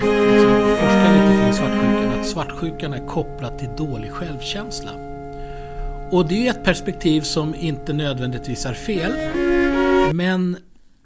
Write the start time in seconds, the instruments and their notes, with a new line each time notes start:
0.00 cello G#3, viola C4, violin G#4 D#5
0.77 cello G3, viola A#3, violin A#4
1.16 viola D#4
1.56 cello G#3, viola C4, violin G#4
2.32 cello C#3, viola C#4, violin F5
8.95 viola D#4
9.33 cello C#4, viola F4
9.72 viola F#4, violin A#4